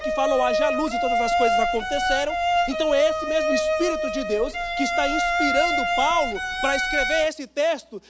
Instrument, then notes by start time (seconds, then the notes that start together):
violin
0.00 D#5
0.90 F5
1.79 F#5
2.29 F5
2.71 D#5
4.52 F5
6.34 F#5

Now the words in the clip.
Que falou haja luz e todas as coisas aconteceram. Então é esse mesmo Espírito de Deus que está inspirando Paulo para escrever esse texto